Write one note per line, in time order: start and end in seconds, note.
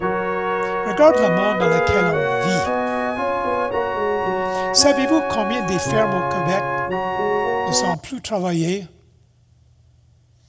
0.00 1.06 F#3
0.00 1.59 F#4
0.00 1.06 A#4
0.00 1.05 C#5
1.06 1.60 B3
1.06 2.12 B4
1.06 1.61 D#5
1.59 1.86 A#3
1.59 2.12 G#4
1.59 2.12 F5
1.86 2.13 G#3
2.12 2.65 A#3
2.12 3.16 F#4
2.12 2.65 C#5
2.12 2.64 F#5
2.64 3.17 B3
2.64 3.18 D#5
2.64 3.70 G#5
3.16 3.43 C#4
3.16 3.69 F4
3.16 7.94 C#5
3.44 3.71 B3
3.71 3.94 A#3
3.71 5.84 F#4
3.71 4.77 A#5
3.94 4.21 G#3
4.25 4.77 F#3
4.77 5.83 C#4
4.77 6.90 G#5
5.85 6.87 C#3
5.85 6.91 F4
6.87 7.14 F#3
6.87 7.94 F#4
6.87 7.94 A#5
7.17 7.44 G#3
7.44 7.68 A#3
7.68 7.94 B3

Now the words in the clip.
Regarde le monde dans lequel on vit. Savez-vous combien des fermes au Québec ne sont plus travaillées?